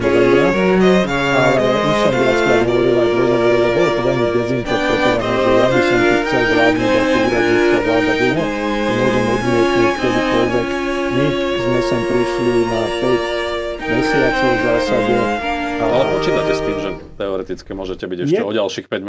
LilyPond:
<<
  \new Staff \with { instrumentName = "violin" } { \time 4/4 \tempo 4 = 113 cis''4. dis''8 f''4 dis''4 | f''4 d''2.~ | d''8. g''4 dis''4 f''4 g''16~ | g''8. gis''2 g''4 gis''16~ |
gis''1~ | gis''4.~ gis''16 ais''2~ ais''16~ | ais''2 g''2 | f''2 dis''2 | }
  \new Staff \with { instrumentName = "violin" } { \time 4/4 gis'4 ais'8 c''8 cis''4 c''4~ | c''4 ais'2.~ | ais'8. d''4 c''4. ais'8.~ | ais'8. c''4 ais'2 c''16~ |
c''4.~ c''16 cis''4 dis''4 cis''16~ | cis''1 | d''2 ais'4 c''4~ | c''4 ais'2. | }
  \new Staff \with { instrumentName = "viola" } { \time 4/4 f'4 fis'4 gis'2 | f'1~ | f'8. d'4 g'4 f'4 dis'16~ | dis'16 d'16 dis'4~ dis'16 f'4 dis'4~ dis'16~ |
dis'4.~ dis'16 f'4 dis'4 f'16~ | f'1~ | f'2 dis'2~ | dis'4 d'4 g'2 | }
  \new Staff \with { instrumentName = "cello" } { \time 4/4 cis'4 fis4 cis4 gis4 | a4 ais2.~ | ais8. b4 c'4 d'4 dis'16~ | dis'8. c'4 d'4 dis'4 gis16~ |
gis4.~ gis16 cis'4 c'4 cis'16~ | cis'4.~ cis'16 ais2~ ais16~ | ais2 dis'8 d'8 c'8 ais8 | gis4 ais4 dis2 | }
>>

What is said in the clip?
novembra, ano. ale už som viackrát hovoril aj v rozhovoroch a bolo to veľmi dezinterpretované, že ja by som tu chcel vládnuť ako úradnícka vláda dlho, to môžem odmietnúť kedykoľvek. My sme sem prišli na 5 mesiacov v zásade, a no, ale počítate s tým, že teoreticky môžete byť ešte je, o ďalších 5